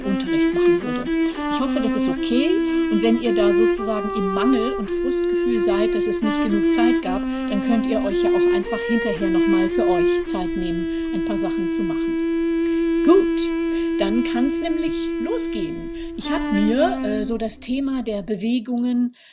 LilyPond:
\new Staff \with { instrumentName = "viola" } { \time 4/4 \tempo 4 = 111 c'8 e'8 f'8 b8 e'8 d'8 c'4 | e'2 f'4 g'4~ | g'4 f'2~ f'8 d'8 | e'4 c'2 f'4 |
ais'4 e'4 f'4 e'4~ | e'1~ | e'1~ | e'2 d'4 c'4 | }